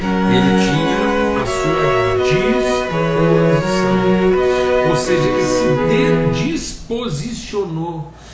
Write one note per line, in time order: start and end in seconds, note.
0.00 0.72 F#3
0.00 1.44 C#4
0.00 0.72 A#4
0.00 1.46 F#5
0.72 1.45 G#3
0.72 1.44 B4
1.44 2.16 A#3
1.44 2.88 F#4
1.44 2.17 C#5
1.44 2.17 E5
2.16 2.89 B3
2.16 3.60 B4
2.16 2.89 D#5
2.90 3.61 E3
2.90 3.61 G#4
2.90 4.36 C#5
3.60 4.34 F#3
3.60 5.05 F#4
3.60 4.31 A#4
4.31 5.07 B3
4.31 5.03 B4
4.37 5.05 D#5
5.04 5.79 B2
5.04 5.77 D#4
5.04 5.75 F#4
5.04 6.50 B4
5.75 6.52 E3
5.75 6.49 B3
5.75 6.47 G#4